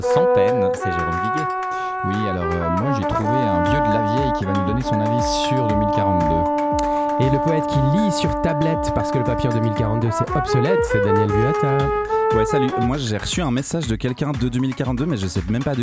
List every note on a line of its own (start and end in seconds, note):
0.02 0.80 B3
0.80 2.41 F#4
2.41 2.61 G4
2.61 2.81 E4
2.81 3.01 C#4
3.01 3.11 D4
3.11 3.21 E4
3.23 4.42 D4
4.42 4.82 C#4
4.82 10.05 D4
10.07 10.27 E4
10.27 10.46 F#4
10.46 10.66 G#4
10.66 10.87 A#4
10.88 11.07 B4
11.07 11.27 A4
11.28 12.08 G#4
12.08 12.48 A4
12.48 12.68 G#4
12.71 12.91 F#4